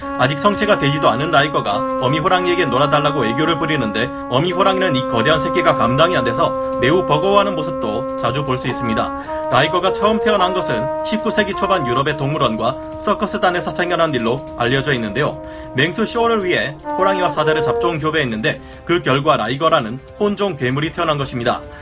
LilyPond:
\new Staff \with { instrumentName = "trombone" } { \time 4/4 \tempo 4 = 107 cis'2. c'4 | cis'1 | c'1~ | c'2.~ c'8 cis'8~ |
cis'8 dis'4 ais4 dis'4.~ | dis'8 f'4 dis'2~ dis'8~ | dis'1~ | dis'2 d'4 ais4 | }